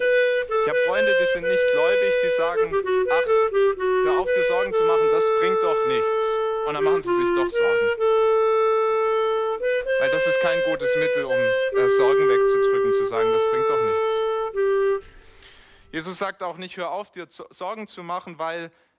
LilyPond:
\new Staff \with { instrumentName = "clarinet" } { \time 4/4 \tempo 4 = 128 b'4 a'8 b'8 c''4 b'4~ | b'4. a'16 g'16 fis'8 b'8 a'8 g'8 | fis'4 b'4 a'2~ | a'2~ a'8 g'8 f'4 |
ais'4 a'2.~ | a'8 b'8 c''2 b'4 | c''4 g'2. | a'2. g'4 | }